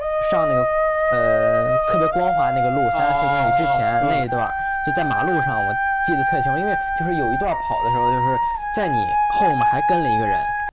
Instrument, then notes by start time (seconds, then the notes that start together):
flute
0.00 D#5
2.11 F5
4.26 G5
7.50 A#5
8.57 G#5